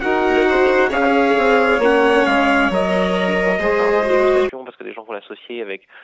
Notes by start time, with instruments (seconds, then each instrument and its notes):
0.00 bassoon D#4, viola F#4, violin A#4, trumpet F#5
0.49 violin C5
0.89 bassoon C#4, viola G#4, violin C#5, trumpet F5
1.37 bassoon C4
1.78 bassoon A#3, viola C#4, trumpet F#5
2.25 bassoon G#3, trumpet F5
2.70 bassoon F#3, viola A#4, trumpet D#5
3.59 bassoon G#3, viola G#4, violin C5
4.05 viola F#4